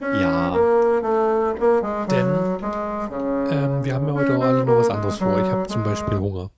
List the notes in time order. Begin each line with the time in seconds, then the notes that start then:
0.00 C#4
0.52 A#3
1.02 A3
1.60 A#3
1.82 G#3
2.06 F#3
2.61 G#3
3.09 C#3
4.14 C#4
4.39 C4
4.65 A#3
4.91 G#3
5.19 F#3
5.68 G#3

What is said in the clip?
Ja, Denn Ähm, wir haben ja heute auch alle noch was anderes vor. Ich habe zum Beispiel Hunger.